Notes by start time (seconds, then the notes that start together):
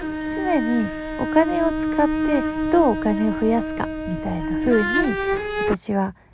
0.00 D#4
4.70 F4
5.03 G4
5.37 G#4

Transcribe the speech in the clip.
常にお金を使ってどうお金を増やすかみたいな風に私は